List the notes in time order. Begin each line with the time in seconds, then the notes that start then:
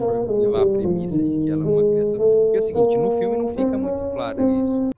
0.00 A#3
0.27 G#3
0.56 G3
0.83 F3
1.10 D#3
1.63 G#3
2.18 A3
2.74 A#3
3.57 C4
3.82 C#4
4.38 C4